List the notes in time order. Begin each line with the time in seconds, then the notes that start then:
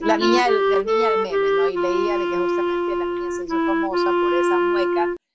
0.01 E4
0.19 F4
0.44 G4
0.84 A4
1.29 G4
1.72 F4
3.46 E4
3.90 F4